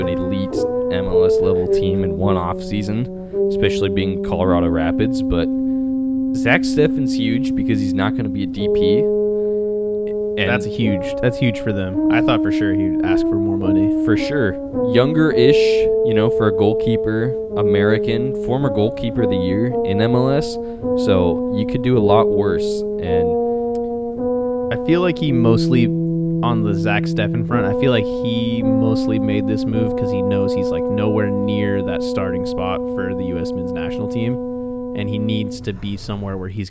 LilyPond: \new Staff \with { instrumentName = "tuba" } { \time 4/4 \tempo 4 = 54 c'8 b8 a8 g8 fis4 g4 | c'2.~ c'8. gis16~ | gis4.~ gis16 cis'4 dis'4 e'16~ | e'16 dis'8 cis'8 b8 a2 gis16~ |
gis8. cis'8 b8 ais4 b4 gis16~ | gis8. ais4 b4 e4~ e16~ | e8. b4 c'4 b4~ b16~ | b1 | }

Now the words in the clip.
an elite MLS level team in one off season, especially being Colorado Rapids. But Zack Steffen's huge because he's not going to be a DP. And that's a huge. That's huge for them. I thought for sure he'd ask for more money. for sure. Younger ish, you know, for a goalkeeper, American, former goalkeeper of the year in MLS. So you could do a lot worse. And I feel like he mostly on the Zack Steffen front. I feel like he mostly made this move because he knows he's like nowhere near that starting spot for the U.S. men's national team, and he needs to be somewhere where he's